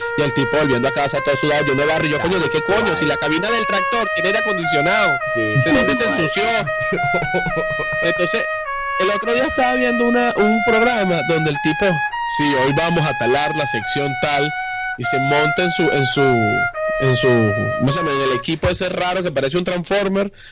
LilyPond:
\new Staff \with { instrumentName = "trumpet" } { \time 4/4 \tempo 4 = 104 ais'2 c''2 | ais'2 cis''4 dis''4 | f''4 dis''2 f''8 dis''8 | f''8 fis''8 dis''2 cis''4 |
dis''2 f''4 fis''4 | gis''4 ais''4 gis''2 | fis''2 f''4 fis''4 | f''4 dis''2 cis''4 | }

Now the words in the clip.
y el tipo volviendo a casa todo sudado, yo no barro, y yo, coño, ¿de qué coño? Si la cabina del tractor tiene aire acondicionado, Sí, ¿de dónde tal se ensució? Entonces, el otro día estaba viendo una, un programa donde el tipo, sí, hoy vamos a talar la sección tal, y se monta en su, en su, en su, ¿cómo se llama? En el equipo ese raro que parece un transformer,